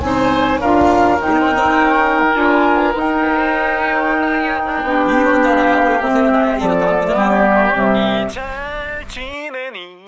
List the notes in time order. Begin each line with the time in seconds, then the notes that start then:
0.00 C4 D#4 C5 G#5
0.60 D4 F4 A#4 F5
1.18 D#4 G5
2.34 D4 F4 G#5
2.95 D#4 G5
4.83 B3 D4 G4
5.44 F5
5.99 C4 E5
6.59 F3 A4 D5
6.86 B3
7.03 A3
7.14 G3 B3 G4
7.72 C3 G3 E5